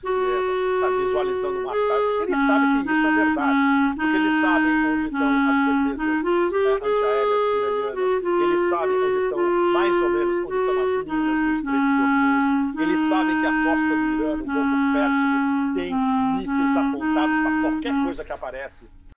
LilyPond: \new Staff \with { instrumentName = "clarinet" } { \time 4/4 \tempo 4 = 106 fis'2. gis'4 | cis'4 dis'4 cis'4 dis'4~ | dis'4 cis'4. dis'8 f'8 g'8 | gis'2 fis'8 f'4 fis'8~ |
fis'8 f'2 fis'4 dis'8~ | dis'8 cis'2 dis'4.~ | dis'4. cis'2~ cis'8 | c'4 cis'4 dis'4. cis'8 | }